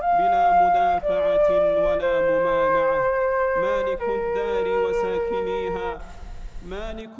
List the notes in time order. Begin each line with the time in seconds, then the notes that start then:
0.00 F5
1.01 D5
2.00 C5
3.98 A#4